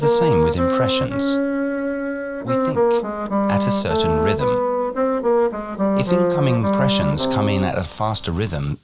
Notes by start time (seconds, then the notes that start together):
0.00 A#3
0.56 C4
1.08 C#4
2.46 C4
2.74 A#3
3.01 G#3
3.29 G3
3.87 A3
4.37 B3
4.95 C4
5.22 A#3
5.51 G#3
5.77 G3
6.05 F3
6.61 G3
7.16 C3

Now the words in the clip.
the same with impressions. We think at a certain rhythm. If incoming impressions come in at a faster rhythm